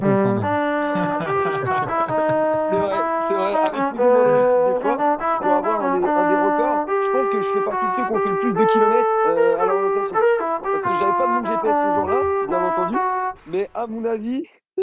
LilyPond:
\new Staff \with { instrumentName = "trombone" } { \time 4/4 \tempo 4 = 144 g4 d'2 g'4 | fis'8 e'8 dis'2 e'4~ | e'8 dis'8 cis'8 b2 cis'8 | d'8 e'8 d'8 e'8 cis'8 d'4.~ |
d'8 g'2 fis'4 g'8~ | g'8 a'2 ais'8 a'16 g'8.~ | g'16 a'16 ais'8 e'8 g'8 f'4. e'8 | d'4 g'4 e'4 fis'4 | }